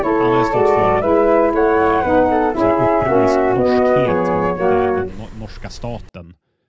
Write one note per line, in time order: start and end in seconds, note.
0.00 0.53 A3
0.00 0.50 E4
0.00 1.01 A4
0.00 0.52 C#5
0.51 0.78 G#3
0.51 1.01 F#4
0.51 1.01 D5
0.79 1.03 F#3
1.01 1.53 G#3
1.01 2.02 E4
1.01 1.51 B4
1.01 1.51 E5
1.53 2.03 A3
1.53 2.02 C#5
1.53 2.53 F#5
2.02 2.54 B3
2.02 2.52 D#4
2.02 2.27 B4
2.30 2.55 A4
2.52 3.06 C#4
2.52 3.03 E4
2.52 3.06 G#4
2.52 3.54 E5
3.06 3.56 A#3
3.06 3.56 C#4
3.06 4.05 F#4
3.56 4.06 B3
3.56 4.56 B3
3.56 4.06 D#5
4.05 4.56 F3
4.05 4.55 G#4
4.05 5.07 C#5
4.56 5.07 F#3
4.56 5.06 A#3
4.56 5.09 F#4